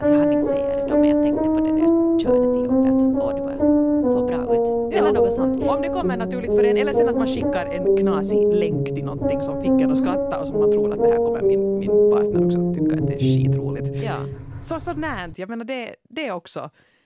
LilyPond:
\new Staff \with { instrumentName = "tuba" } { \time 4/4 \tempo 4 = 134 d'4 cis'4 d'4 dis'4 | e'4 b4 c'4 cis'4 | d'4 b4 ais4 gis8 ais8 | c'8 cis'4 fis4 gis4 ais8 |
c'8 cis'4 g4 gis4 cis8~ | cis8 cis'4 c'4 cis'4 gis8~ | gis8 ais4 g4 gis4 f8~ | f8 dis8 cis8 c8 cis2 | }